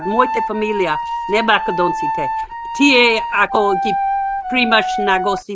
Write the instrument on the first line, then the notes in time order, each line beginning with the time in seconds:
flute
0.00 A5
0.51 A#5
1.47 A5
2.48 A#5
3.47 G5
4.41 F#5